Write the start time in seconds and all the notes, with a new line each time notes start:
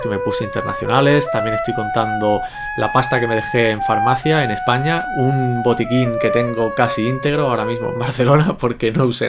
0.00 B4
0.41 C#5
0.83 B4
1.25 E5
1.64 F#5
2.52 G#5
3.77 G5
4.21 F#5
5.83 E5
6.04 D5
6.46 C#5
7.31 B4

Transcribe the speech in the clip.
que me puse internacionales, también estoy contando la pasta que me dejé en farmacia en España, un botiquín que tengo casi íntegro ahora mismo en Barcelona porque no usé